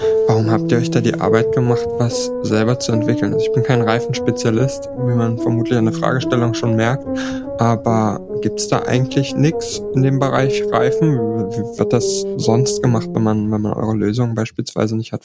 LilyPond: \new Staff \with { instrumentName = "tuba" } { \time 4/4 \tempo 4 = 145 a4 e2 a4 | ais4 b4 cis'4 d'4 | a4 ais4 b4 cis'4 | b4 e'4 e4 e'4 |
cis'4 c'4 cis'4 fis4 | gis4 ais8 c'8 cis'8 c'8 ais8 gis8 | fis4 gis4 a4 ais4~ | ais8 gis8 g4 gis4 f4 | }